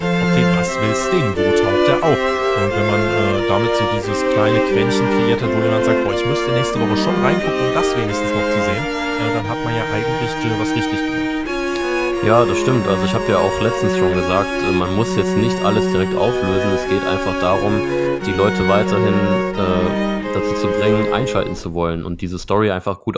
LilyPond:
<<
  \new Staff \with { instrumentName = "violin" } { \time 4/4 \tempo 4 = 89 f''4 e''4 d''4 e''4 | f''4 d''4 c''4 ais'4 | c''4 d''4 dis''2 | f''2 g''2~ |
g''4 gis''4 ais''2~ | ais''4 gis''4 ais''2 | gis''2. fis''4 | cis''4 dis''4 c''2 | }
  \new Staff \with { instrumentName = "violin" } { \time 4/4 c''2 a'8 b'8 c''4~ | c''4 ais'4 g'2 | f'2 dis'8 f'8 g'4 | c''4 ais'2.~ |
ais'4 cis''2.~ | cis''1 | dis''4 cis''4. b'8 ais'4~ | ais'2 gis'2 | }
  \new Staff \with { instrumentName = "viola" } { \time 4/4 a'4 g'4 f'4 g'4 | f'2 dis'4 d'4 | c'4 ais2 dis'4~ | dis'4 d'4 dis'2~ |
dis'4 f'2 fis'4~ | fis'4. f'8 fis'2~ | fis'2 f'4 fis'4~ | fis'4 dis'2. | }
  \new Staff \with { instrumentName = "cello" } { \time 4/4 f4 c'4 d'4 c'8 ais8 | a4 ais4 c'4 g4 | a4 ais4 g4 c'8 ais8 | gis4 ais4 dis2 |
dis'4 cis'8 b8 ais8 gis8 fis8 gis8 | ais8 fis8 cis'4 fis2 | b4 cis'4 cis4 fis4~ | fis4 g4 gis2 | }
>>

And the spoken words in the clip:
okay, was will Sting? Wo taucht er auf? Und wenn man äh, damit so dieses kleine Quäntchen kreiert hat, wo jemand sagt, boah, ich müsste nächste Woche schon reingucken, um das wenigstens noch zu sehen, äh, dann hat man ja eigentlich Jill was richtig gemacht. Ja, das stimmt. Also ich habe ja auch letztens schon gesagt, äh, man muss jetzt nicht alles direkt auflösen. Es geht einfach darum, die Leute weiterhin äh, dazu zu bringen, einschalten zu wollen und diese Story einfach gut